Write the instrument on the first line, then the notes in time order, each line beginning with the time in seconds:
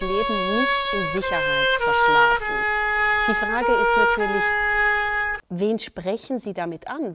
oboe
0.00 C#5
1.21 C5
1.79 A#4
2.40 G#4
3.60 A#4
4.18 G#4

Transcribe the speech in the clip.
Leben nicht in Sicherheit verschlafen. Die Frage ist natürlich, wen sprechen Sie damit an?